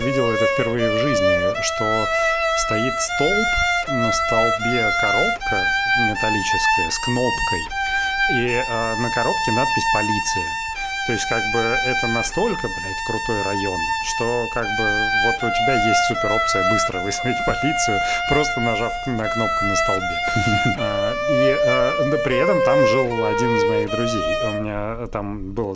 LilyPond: \new Staff \with { instrumentName = "violin" } { \time 4/4 \tempo 4 = 78 cis''4 d''4 e''2 | f''4 e''4 f''4 g''4 | a''4 ais''4 g''4 a''4~ | a''2 g''2 |
a''2. g''4 | f''4 e''4 f''2~ | f''4 e''4 f''4 d''4~ | d''4 c''4 ais'4 dis''4 | }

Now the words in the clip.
видел это впервые в жизни, что стоит столб, на столбе коробка металлическая с кнопкой, и э, на коробке надпись «Полиция». То есть, как бы, это настолько, блядь, крутой район, что, как бы, вот у тебя есть супер опция быстро вызвать полицию, просто нажав на кнопку на столбе. А, И а, да, при этом там жил один из моих друзей. У меня там было